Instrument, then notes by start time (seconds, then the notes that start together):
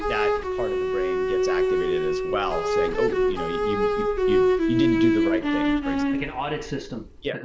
viola
0.00 G#4
0.42 F#4
2.51 G#4
2.94 A4
3.12 F#4
3.36 G#4
4.17 F#4
4.58 E4
5.42 D4
5.82 C#4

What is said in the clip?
That part of the brain gets activated as well, saying, "Oh, you know, you you you you didn't do the right thing." For example, like an audit system, yeah, like